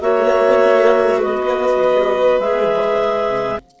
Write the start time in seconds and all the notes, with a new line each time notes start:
0.00 A#3 F#4 C#5 E5
1.17 B3 B4 D#5
2.39 G#3 G#4 E5